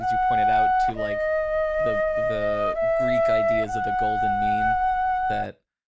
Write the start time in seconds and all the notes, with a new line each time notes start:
0.00 F#5
0.95 D#5
2.74 E5
3.66 F#5